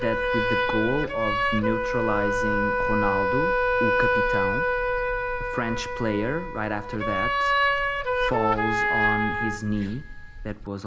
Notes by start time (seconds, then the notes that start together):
0.00 B4
1.08 C#5
1.62 B4
6.99 C#5
8.05 B4
8.32 A4
8.56 G#4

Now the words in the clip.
that with the goal of neutralizing Ronaldo, o capitão, a French player, right after that, falls on his knee that was